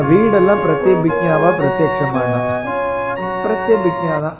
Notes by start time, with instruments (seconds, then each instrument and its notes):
0.00 tuba C#3, trombone F4, horn G#4, trumpet C#5
0.54 tuba C#4
0.80 tuba B3, trombone D#4
1.06 tuba A#3, trombone F4, horn C#5, trumpet G#5
1.31 tuba G#3
1.58 tuba F#3, trombone F#4, trumpet A#5
2.12 tuba B3, horn D#5, trumpet G#5
2.64 tuba C#4, trombone F4, horn C#5
3.15 tuba F#3, trombone F#4, trumpet A#5
3.71 trombone F4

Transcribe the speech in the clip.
வீடெல்லாம் பிரத்யபிக்ஞாவா பிரத்யக்ஷமானா பிரத்யபிக்ஞா தான்.